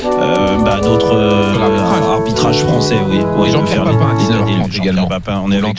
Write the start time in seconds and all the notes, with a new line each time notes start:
0.00 B3 D4 F#4 D5
0.75 G#3 B3
0.82 E4
1.54 A3 C#5
2.31 F#4 B4
2.37 D3
2.71 G#3
2.90 F#3
3.08 E3 G#3 E4
3.86 A2 C#4 A4